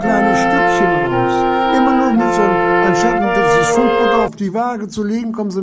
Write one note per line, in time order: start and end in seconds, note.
0.00 1.07 F3
0.00 0.54 C4
0.00 1.09 A4
0.00 1.07 F5
0.54 1.61 F4
1.08 2.14 C4
1.08 2.18 A#4
1.08 2.15 G5
1.64 2.16 E4
2.14 3.21 F3
2.14 3.22 F4
2.14 3.20 A4
2.14 4.28 F5
3.20 4.28 A#3
3.20 3.73 A#4
3.20 3.74 D5
3.73 4.27 G#4
3.73 4.27 C5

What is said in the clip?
kleinen Stückchen raus. Immer nur mit so einem, anstatt dieses Fundbutter auf die Waage zu legen, kommen sie